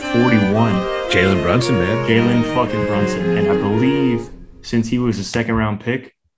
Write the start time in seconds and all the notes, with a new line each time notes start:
0.00 C4 D4 D5 G5
0.29 B3
0.51 C4 G4 C5 D#5
0.82 A#3
1.04 F4 F5
1.11 A3
1.34 D#5
1.58 A#3 A#4 C#5
1.85 G#3
2.12 G3 D#4 D#5
2.38 D#3
2.66 G#3 G#4 C5
2.92 F#3
3.19 F3 C4 G#4
3.46 D#3
3.69 C#3 F4 A#4